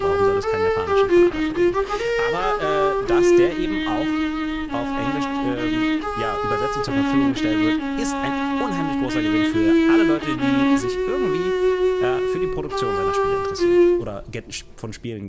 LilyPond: \new Staff \with { instrumentName = "viola" } { \time 4/4 \tempo 4 = 137 g'4 a'4 g'8 f'8 dis'8 f'8 | g'16 gis'16 ais'4 gis'8 g'4 f'4 | dis'2~ dis'8. cis'4~ cis'16~ | cis'8. dis'4 gis'2 cis'16~ |
cis'8. dis'4 cis'2~ cis'16~ | cis'8. dis'4 e'4. dis'8 cis'16~ | cis'8. fis'2.~ fis'16~ | fis'4 g'2 f'4 | }